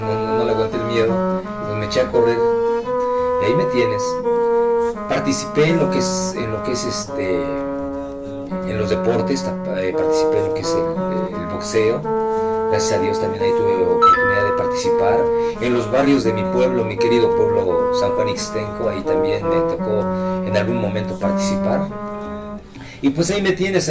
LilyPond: \new Staff \with { instrumentName = "bassoon" } { \time 4/4 \tempo 4 = 85 a4 gis8 fis8 gis4 ais4 | b2 ais4 gis4 | fis4 gis4 cis2 | fis2 dis4 e8 fis8 |
gis4 a2 ais4 | b4 ais4 gis4 fis4 | ais4 b4 gis4 dis8 e8 | fis2 g4 gis4 | }